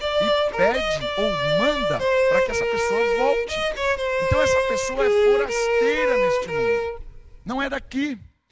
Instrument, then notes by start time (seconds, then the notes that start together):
violin
0.00 D5
0.53 A#4
0.74 D#5
1.00 D5
1.99 C5
2.47 A#4
3.48 D#5
3.76 C#5
3.96 C5
4.97 G#4
5.47 A#4
5.95 B4
6.47 A#4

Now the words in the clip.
e pede ou manda para que essa pessoa volte. Então essa pessoa é forasteira neste mundo, não é daqui.